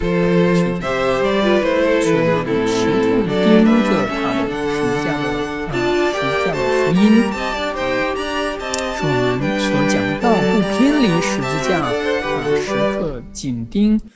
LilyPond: <<
  \new Staff \with { instrumentName = "violin" } { \time 4/4 \tempo 4 = 147 c''2 e''4 d''4 | c''4 b'4 a'2 | d''4 e''2 fis''4~ | fis''2 a''4 g''4 |
a''4 ais''4 a''4 g''4 | ais''4 a''2 g''4~ | g''4 a''4 ais''2 | a''8 g''8 fis''2 d''4 | }
  \new Staff \with { instrumentName = "violin" } { \time 4/4 a'2 c''4. b'8~ | b'8 a'4 gis'8 e'2 | a'4 b'4 a'2~ | a'2 d''2 |
c''4 ais'4 dis''8 d''8 c''4 | d''4 dis''4 d''4 b'4~ | b'4 d''2~ d''8 b'8 | e''4 d''8 c''8 b'8 a'8 b'4 | }
  \new Staff \with { instrumentName = "viola" } { \time 4/4 f'2 g'4. f'8 | e'4.~ e'16 d'16 c'2 | d'2 cis'4 d'4~ | d'2 f'4 g'4 |
fis'4 g'2.~ | g'2 fis'4 d'4~ | d'4 a'4 g'2~ | g'8 fis'16 e'16 a'4 g'8 fis'8 g'4 | }
  \new Staff \with { instrumentName = "cello" } { \time 4/4 f2 c4 g4 | a4 e4 a,2 | fis4 g4 a4 d4~ | d2 d'4 ais4 |
a4 g4 c'8 d'8 dis'4 | d'4 c'4 d'4 g4~ | g4 fis4 g8 a8 b8 g8 | c'4 d'4 d4 g4 | }
>>